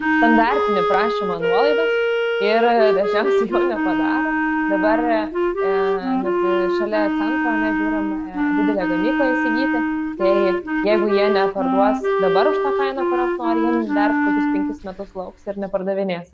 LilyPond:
\new Staff \with { instrumentName = "clarinet" } { \time 4/4 \tempo 4 = 130 dis'4 gis'2 ais'4~ | ais'2 g'8 gis'8 g'8 f'8 | dis'2.~ dis'8 f'8 | g'4 c'8 f'4. dis'4~ |
dis'2 d'4 dis'4~ | dis'2 f'4 dis'8 f'8 | g'4 c'4 g'2 | f'4 e'4 d'2 | }